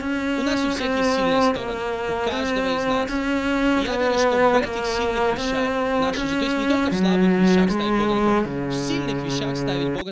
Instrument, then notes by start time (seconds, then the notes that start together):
cello
0.00 C#4
0.79 C4
1.55 A#3
2.31 C4
3.08 C#4
3.86 B3
4.64 A#3
5.36 C4
6.16 C#4
6.91 F#3
7.69 G#3
8.44 C#3